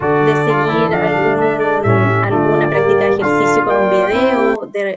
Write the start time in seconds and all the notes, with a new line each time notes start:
0.00 D3 F#4 A4 D5
0.48 F4
0.68 E3 E4
0.91 F3 D4 F5
1.16 G3
1.36 A3 E5
1.58 D5
1.82 A2 C#4 E5
2.05 G4
2.28 D3 A3 F4 D5
2.71 G3 A#3 G4
3.20 D4 F4 A4 F5
3.65 A#3 D5 G5
4.11 C4 E4 C5
4.35 G4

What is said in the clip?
de seguir algún, alguna práctica de ejercicio con un video